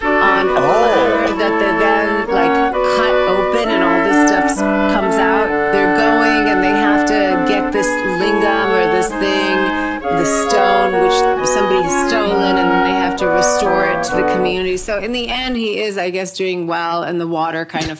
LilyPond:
<<
  \new Staff \with { instrumentName = "flute" } { \time 4/4 \tempo 4 = 132 d''2. cis''4~ | cis''4 fis''4 d''2 | e''4 fis''4 e''2 | fis''1~ |
fis''4 gis''2 fis''4 | gis''2 f''8 dis''8 f''4 | fis''4 gis''2 fis''4~ | fis''4 d''4 cis''4 b'4 | }
  \new Staff \with { instrumentName = "oboe" } { \time 4/4 a'4 b'2 a'4~ | a'4 cis''4 b'2 | a'2 b'4 a'4~ | a'1~ |
a'4 gis'4 cis''2 | c''2 cis''2~ | cis''4 dis''4 cis''8 gis'8 ais'4~ | ais'4 fis'4 g'4 fis'4 | }
  \new Staff \with { instrumentName = "clarinet" } { \time 4/4 fis'2 e'2~ | e'4 cis'4 fis'2 | e'4 d'8 cis'8 d'4 cis'4 | d'1~ |
d'2 e'4 a'4 | dis'2 gis'2 | fis'2 f'4 cis'4~ | cis'4 b4. ais8 b4 | }
  \new Staff \with { instrumentName = "bassoon" } { \time 4/4 d'8 cis'8 b8 a8 gis4 a4~ | a4 ais4 b2 | cis'4 d'4 g4 a4 | d2. d'4 |
c'4 b4 a2 | gis2 cis'4 b4 | ais4 b4 cis'4 fis4~ | fis4 b4 e4 d4 | }
>>